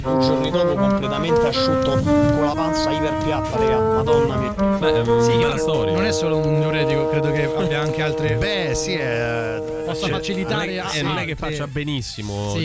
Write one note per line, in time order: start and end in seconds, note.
0.04 0.50 C3
0.50 0.75 F3
0.75 1.00 G3
1.01 1.26 G#3
1.26 1.51 A#3
1.52 2.03 C4
2.04 2.53 D4
2.53 3.53 D#4
3.53 4.03 A3
4.05 4.28 A#3
4.28 4.53 G#3
4.56 4.79 G3
4.79 5.05 D#3
5.05 5.52 A#3
5.52 11.07 D#3